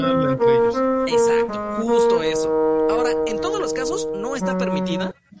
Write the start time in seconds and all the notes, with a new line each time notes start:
0.00 C4
0.38 A#3
0.73 C4
1.09 A#3
1.47 G#3
1.86 A#3
2.20 D#3
4.39 F#3